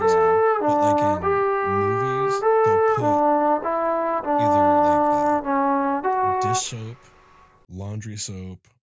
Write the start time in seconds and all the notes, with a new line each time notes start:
0.00 A4
0.60 D4
1.22 G4
2.41 A4
3.00 D4
3.63 E4
4.24 D4
5.43 C#4
6.03 F#4